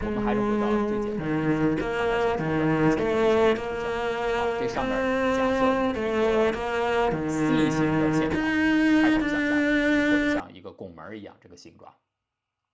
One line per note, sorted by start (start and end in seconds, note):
0.01 1.18 G#3
1.18 1.77 D#3
1.80 2.38 A#3
2.38 2.98 D#3
2.98 3.56 A3
3.56 4.75 A#3
4.77 5.95 C4
5.95 6.53 A3
6.53 7.12 A#3
7.12 8.31 D#3
8.34 9.20 D#4
9.20 10.39 D4